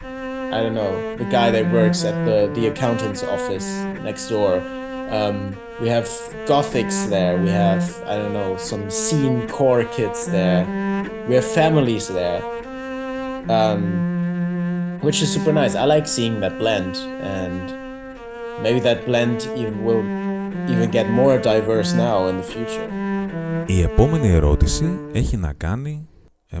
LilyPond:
\new Staff \with { instrumentName = "cello" } { \time 4/4 \tempo 4 = 76 c'4 a8 g8 f8 e8 d8 c'8 | b8 g8 c'2 ais4 | a8 g8 f4 ais4 a4 | ais4 f8 g8 a4 ais4 |
c'4 f2 g4 | c'2. ais4 | a4 g4 f8 g8 a8 f8 | ais8 a8 g8 e8 a4 d4 | }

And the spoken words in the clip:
I don't know the guy that works at the the accountant's office next door. Um, we have gothics there. We have I don't know some scene core kids there. We have families there, um, which is super nice. I like seeing that blend, and maybe that blend even will even get more diverse now in the future. Η επόμενη ερώτηση έχει να κάνει ε,